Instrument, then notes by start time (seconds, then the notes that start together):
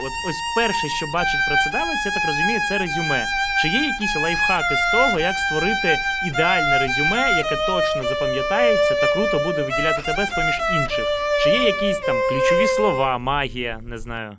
violin
0.00 A#5
1.18 G5
1.71 G#5
2.85 G5
4.00 G#5
4.59 F5
5.18 G5
6.33 F5
6.87 G5
7.14 F5
7.43 D#5
8.02 D5
9.70 E5
10.04 F5
10.15 G5
10.30 F5
10.59 E5
10.89 D5
12.02 C5